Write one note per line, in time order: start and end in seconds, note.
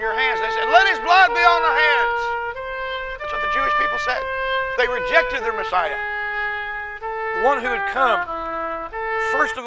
0.00 1.27 A4
1.27 2.54 A#4
2.54 3.18 C5
3.19 4.14 D5
4.14 4.78 C5
4.80 5.39 B4
5.39 5.71 A4
5.73 7.01 G#4
7.01 7.63 A4
7.63 7.95 G4
7.96 8.25 F4
8.25 8.89 E4
8.92 9.55 A4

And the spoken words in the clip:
your hands. They said, Let his blood be on our hands. That's what the Jewish people said. They rejected their Messiah, the one who had come first of